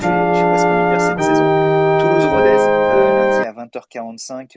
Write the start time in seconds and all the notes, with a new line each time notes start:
0.00 F3 D4 G#4 F5
1.16 D#3 D#4 G4 G5
2.31 G#3 C5
2.91 G3